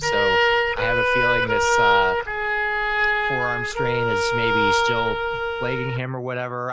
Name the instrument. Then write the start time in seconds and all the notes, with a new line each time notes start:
oboe
0.01 A#4
0.77 B4
1.48 A#4
2.25 G#4
3.75 A#4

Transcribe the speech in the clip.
So I have a feeling this uh, forearm strain is maybe still plaguing him or whatever.